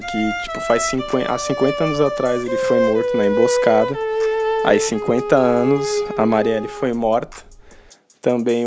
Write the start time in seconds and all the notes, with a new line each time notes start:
0.00 F5
0.47 E5
0.98 D5
2.47 C5
2.95 B4
3.93 A4
4.93 G#4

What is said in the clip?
Que, tipo, faz 50, há 50 anos atrás ele foi morto na emboscada. Aí, 50 anos, a Marielle foi morta. Também